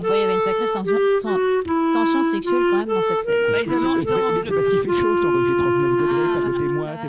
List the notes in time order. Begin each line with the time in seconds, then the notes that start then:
0.00 A4
0.84 G4
1.22 F#4
1.64 E4
2.42 F4
2.85 A4
3.24 A#4
3.65 E4
4.03 A4
4.48 G4
4.85 F4